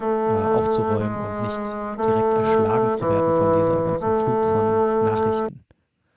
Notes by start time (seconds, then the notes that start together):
0.00 A3
0.99 G#3
1.97 A3
3.00 E3
4.00 A3